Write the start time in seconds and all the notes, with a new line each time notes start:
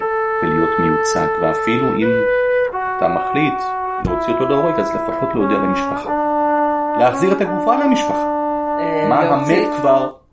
0.00 A4
2.01 B4
2.72 F#4
4.06 E4
5.37 C#4
6.07 D4
7.09 C#4
7.45 D4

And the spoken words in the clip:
ולהיות מיוצג, ואפילו אם אתה מחליט להוציא אותו להורג, אז לפחות להודיע למשפחה. להחזיר את הגופה למשפחה. אה, מה המת כבר,